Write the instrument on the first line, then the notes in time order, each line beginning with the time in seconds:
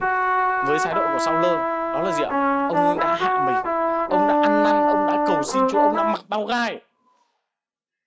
trombone
0.00 F#4
0.91 E4
2.30 C#4
2.73 D4
2.98 E4
3.20 F#4
3.64 E4
4.10 D4
5.51 C4
5.73 D4
5.94 E4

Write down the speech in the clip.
với thái độ của Saul. Đó là gì ạ? Ông đã hạ mình ông đã ăn năn ông đã cầu xin Chúa ông đã mặc bao gai.